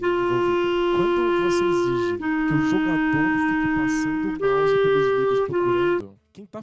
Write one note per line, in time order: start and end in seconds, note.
0.00 2.18 F4
2.19 4.37 D#4
4.39 5.48 G4
5.49 6.00 F4